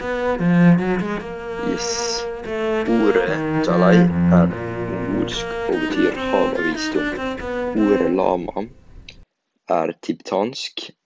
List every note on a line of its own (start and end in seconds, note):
0.00 0.39 B3
0.39 0.79 F3
0.79 0.99 F#3
1.00 1.20 G#3
1.20 2.43 A#3
2.45 2.86 A3
2.86 3.27 A#3
3.27 3.68 D#3
3.68 4.09 F3
4.09 4.50 F2
4.50 5.32 A#2
5.33 5.73 A#3
5.73 5.93 D#4
5.93 6.14 D4
6.15 6.55 C4
6.55 6.75 F4
6.75 6.95 D#4
6.95 7.15 D4
7.16 7.37 C4
7.40 7.77 B3
7.77 8.18 C4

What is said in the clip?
Yes. Ordet Jalai er mongolsk og betyr hav av visdom. Ordet lama er tibetansk